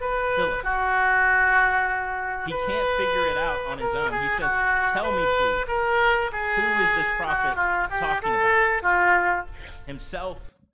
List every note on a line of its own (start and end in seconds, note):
0.00 0.63 B4
0.63 2.49 F#4
2.49 3.76 B4
3.79 4.11 A#4
4.11 4.40 G#4
4.40 5.03 F#4
5.03 5.66 B4
5.67 6.30 A#4
6.32 7.27 G#4
7.27 7.56 F#4
7.56 7.87 F4
7.90 8.21 G4
8.22 8.82 A4
8.82 9.45 F4